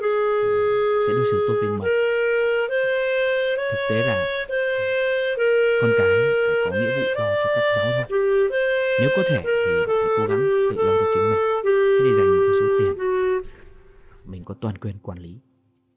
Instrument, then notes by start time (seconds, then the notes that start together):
clarinet
0.00 G#4
1.81 A#4
2.69 C5
3.57 C#5
4.48 C5
5.37 A#4
6.70 C5
7.15 D5
8.09 G4
8.50 C5
9.43 A#4
9.87 A4
10.28 G4
10.75 A4
11.63 G4
12.96 F#4